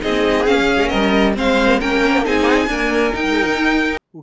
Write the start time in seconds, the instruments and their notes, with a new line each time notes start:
0.00 cello C4, viola D#4, violin G#4 D#5
0.46 cello C#4, viola C#4, violin F5
0.88 cello G3, violin A#4 D#5
1.34 cello G#3, viola C4, violin C5 F5
1.79 cello A#3, viola C#4, violin A#4 G5
2.25 cello C4, viola D#4, violin G#4 G#5
2.67 viola A#3, cello D4, violin A#4
3.13 viola D#4, cello D#4, violin G5